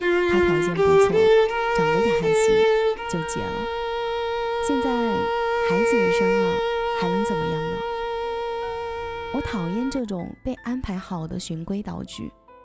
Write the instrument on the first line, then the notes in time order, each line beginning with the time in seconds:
violin
0.00 F4
0.76 G4
1.12 A4
1.48 A#4
2.22 A4
2.97 A#4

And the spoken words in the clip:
他条件不错，长得也还行，就结了。现在孩子也生了。还能怎么样呢？我讨厌这种被安排好的循规蹈矩、